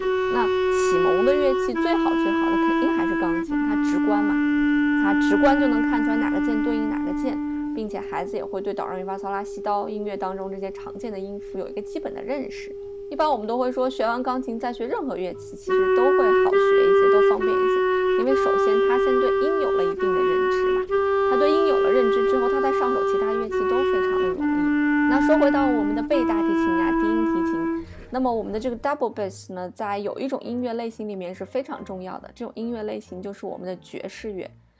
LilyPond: \new Staff \with { instrumentName = "clarinet" } { \time 4/4 \tempo 4 = 69 fis'2 e'2 | d'1~ | d'4 g'2.~ | g'1~ |
g'2 fis'4 g'4 | fis'4 g'2 fis'4 | g'2. fis'4 | d'2 e'2 | }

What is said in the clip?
那启蒙的乐器最好最好的肯定还是钢琴，它直观嘛，它直观就能看出来哪个键对应哪个键。并且孩子也会对哆来咪发嗦拉西哆音乐当中这些常见的音符有一个基本的认识。一般我们都会说，学完钢琴再学任何乐器，其实都会好学一些，都方便一些。因为首先他先对音有了一定的认知嘛，他对音有了认知之后，他再上手其他乐器都非常的容易。那说回到我们的贝大提琴呀、低音提琴，那么我们的这个 double bass 呢，在有一种音乐类型里面是非常重要的，这种音乐类型就是我们的爵士乐。